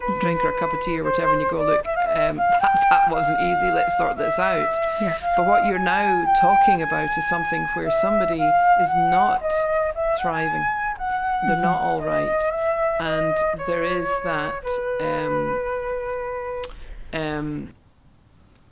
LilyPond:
\new Staff \with { instrumentName = "flute" } { \time 4/4 \tempo 4 = 115 b'2 c''4 d''8 e''16 f''16 | e''8 f''8 g''4 f''2 | e''2 f''4 gis''4 | g''4 gis''2 e''4 |
f''4 fis''4 dis''4 e''8 fis''16 gis''16~ | gis''4 fis''2 dis''4 | e''4 dis''4 cis''2 | b'1 | }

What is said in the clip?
drink or a cup of tea or whatever, and you go, look, um, that that wasn't easy. Let's sort this out. Yes. But what you're now talking about is something where somebody is not thriving. They're Mm-hmm. not all right, and there is that. Um, um,